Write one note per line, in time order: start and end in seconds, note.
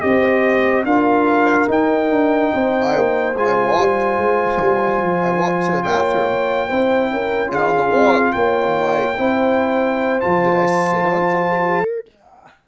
0.00 0.84 C4
0.00 0.84 G4
0.00 0.86 C5
0.00 0.83 D#5
0.84 1.67 D4
0.84 1.67 F4
0.84 2.53 A#4
0.84 1.68 F5
1.67 3.34 D#4
1.67 2.10 D#4
1.67 3.36 G5
2.10 2.51 D4
2.53 2.94 C4
2.53 5.86 C5
2.94 3.34 A#3
3.34 3.76 G#3
3.34 6.69 F4
3.34 5.83 G#5
3.78 4.17 G3
4.17 4.59 G#3
4.60 5.01 G3
5.01 5.85 F3
5.83 6.69 A#3
5.83 6.67 C#5
5.83 7.49 G5
6.67 7.10 C4
6.67 7.47 E4
6.67 7.09 C5
7.10 7.92 C#4
7.10 7.48 A#4
7.47 9.14 F4
7.47 8.32 G#4
7.47 8.32 F5
7.92 8.34 C4
8.32 9.18 A#3
8.32 9.17 C#5
8.32 10.19 G5
9.17 10.22 C4
9.17 10.20 E4
9.17 11.84 C5
10.20 11.84 F3
10.20 11.84 F4
10.20 11.84 A5